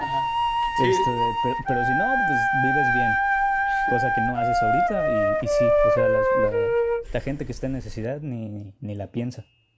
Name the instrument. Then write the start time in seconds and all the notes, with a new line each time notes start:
flute
0.00 A#5
1.64 G5
4.34 F5
4.88 D#5
5.44 D5
5.96 C5
6.50 A#4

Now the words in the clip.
Sí. Esto de- pero, pero si no, pues vives bien, cosa que no haces ahorita y, y sí, o sea, las- la, la gente que está en necesidad ni, ni la piensa.